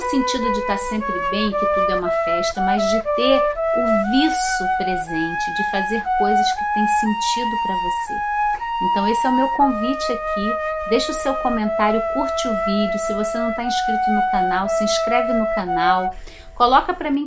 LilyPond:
\new Staff \with { instrumentName = "flute" } { \time 4/4 \tempo 4 = 119 b'2 cis''4 d''4 | e''4 fis''8 e''8 d''4 e''4 | fis''2 gis''2 | fis''4 gis''4 ais''2 |
gis''4 ais''2 dis''4~ | dis''2. e''4~ | e''2. fis''4~ | fis''4 e''2 fis''4 | }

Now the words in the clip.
sentido de estar tá sempre bem, que tudo é uma festa, mas de ter o viço presente, de fazer coisas que têm sentido para você. Então, esse é o meu convite aqui. Deixa o seu comentário, curte o vídeo. Se você não está inscrito no canal, se inscreve no canal. Coloca para mim